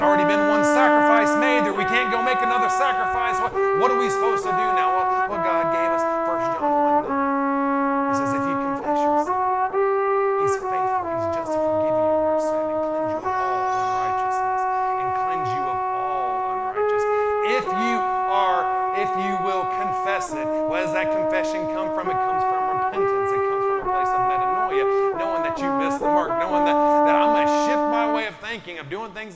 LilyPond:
\new Staff \with { instrumentName = "trombone" } { \time 4/4 \tempo 4 = 68 d'2 fis'2 | g'4 fis'4 e'4. d'8 | cis'2 d'8 fis'8 g'4 | fis'8 e'8 dis'2 fis'4~ |
fis'2. gis'4 | fis'2. dis'4~ | dis'4 fis'4 g'4 fis'4 | g'8 e'8 cis'8 d'16 e'16 d'2 | }